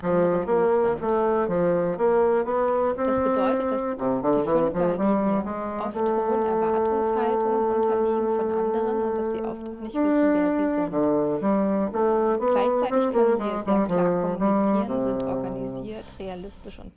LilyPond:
\new Staff \with { instrumentName = "bassoon" } { \time 4/4 \tempo 4 = 121 f4 ais4 a4 f4 | ais4 b4 c'2 | c8 d8 e8 f8 g4 gis4 | a1~ |
a1 | d'2 d4 g4 | a4 b4 c'8 ais8 gis8 g8 | f4 g4 c2 | }